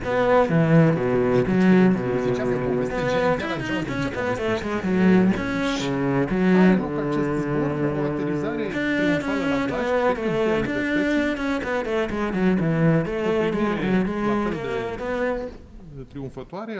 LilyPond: \new Staff \with { instrumentName = "cello" } { \time 4/4 \tempo 4 = 124 b4 e4 b,4 fis4 | b,2 b4 e'8 dis'8 | cis'8 b8 a8 gis8 fis4 cis'4 | cis4 fis4 d2~ |
d2 d'4 cis'4 | b4 a4 d'4. cis'8 | b8 a8 gis8 fis8 e4 a4 | gis8 fis8 gis4 ais4 b4 | }